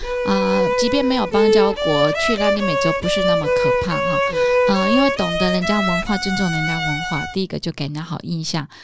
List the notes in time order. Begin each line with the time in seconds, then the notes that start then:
0.02 B4
1.30 A4
1.76 D5
2.14 E5
2.36 D5
2.59 C#5
3.02 D5
3.43 B4
3.89 C#5
4.32 B4
4.73 C#5
5.16 D#5
5.62 E5
6.05 F#5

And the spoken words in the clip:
啊、即便没有邦交国，去拉丁美洲不是那么可怕哈。嗯嗯、因为懂得人家文化，尊重人家文化，第一个就给人家好印象。